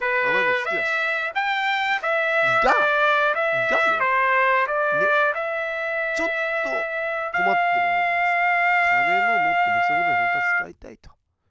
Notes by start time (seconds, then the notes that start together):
0.00 B4
0.65 E5
1.35 G5
2.02 E5
2.67 D5
3.34 E5
4.00 C5
4.67 D5
5.34 E5
7.32 F5